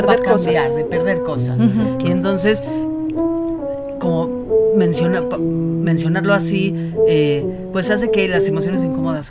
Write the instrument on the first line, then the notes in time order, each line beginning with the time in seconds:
tuba
0.00 B3
0.44 A#3
0.91 B3
1.34 B2
1.79 C4
2.23 C#4
2.66 D#4
3.15 E4
3.58 C#4
4.01 B3
4.48 A3
4.94 B3
5.35 E3
6.95 A3
7.40 F#3
7.83 B3
8.05 A3
8.32 G3
8.73 C4